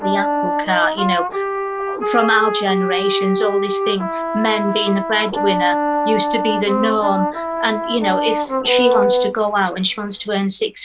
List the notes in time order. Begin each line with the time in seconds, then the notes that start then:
0.00 D4
0.66 D#4
0.97 F4
1.31 G4
2.01 G#4
2.66 G4
3.99 E4
5.35 D4
6.65 C4
7.01 D4
7.33 E4
8.00 D4
8.48 C4
8.66 B3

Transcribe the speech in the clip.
the apple cart. You know, from our generations, all this thing, men being the breadwinner used to be the norm. And you know if she wants to go out and she wants to earn six